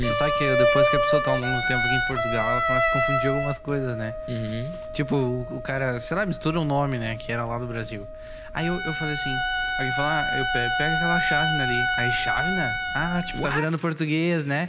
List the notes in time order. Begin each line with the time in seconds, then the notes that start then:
0.02 D5
1.42 F#5
2.15 E5
3.57 D#5
8.56 F#5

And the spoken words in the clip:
Você sabe que eu- depois que a pessoa tá um longo tempo aqui em Portugal, ela começa a confundir algumas coisas, né? Uhum. Tipo, o, o cara, sei lá, mistura um nome, né? Que era lá do Brasil. Aí eu, eu falei assim, Alguém fala, ah, eu pego, pega aquela chávena ali. Aí, chávena? Ah, tipo, tá virando português, né?